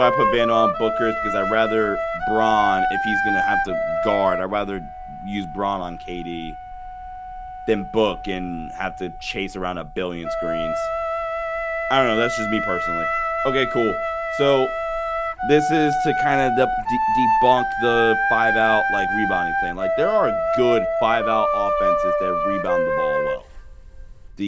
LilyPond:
\new Staff \with { instrumentName = "flute" } { \time 4/4 \tempo 4 = 82 c''8 d''8 e''2 fis''4 | g''4 e''4 fis''2~ | fis''1~ | fis''2 e''2~ |
e''1~ | e''4 fis''2 a''4 | g''2. e''4~ | e''4 d''2 c''4 | }